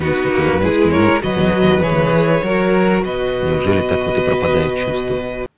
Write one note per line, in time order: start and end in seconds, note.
0.00 0.30 B3
0.00 0.61 D#4
0.00 0.61 F#4
0.00 0.90 B4
0.30 0.60 A#3
0.61 1.21 G#3
0.61 1.20 E4
0.61 0.92 G#4
0.90 1.22 A#4
0.90 1.20 C#5
1.20 1.81 F#3
1.20 1.81 F#4
1.20 2.44 B4
1.20 1.82 D#5
1.81 2.41 E3
1.81 2.43 G#4
1.81 3.03 C#5
2.43 3.04 F#3
2.43 5.46 F#4
2.43 3.04 A#4
3.03 5.46 B2
3.03 5.46 B4
3.03 5.46 D#5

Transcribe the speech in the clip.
мысли, повернулась к нему и чуть заметно улыбнулась. Неужели так вот и пропадает чувство?